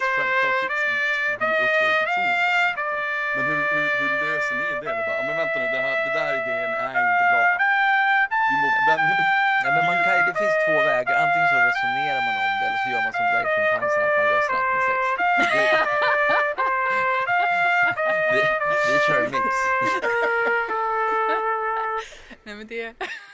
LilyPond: \new Staff \with { instrumentName = "trumpet" } { \time 4/4 \tempo 4 = 87 c''4 d''4 dis''4 f''4 | d''2. e''4~ | e''2 f''4 g''4 | a''4 g''4 f''4 dis''4 |
f''4 g''2 f''8 dis''8 | d''4 c''4 f''8 dis''8 d''4 | c''4 f''4 dis''4 d''4 | c''4 ais'4 a'2 | }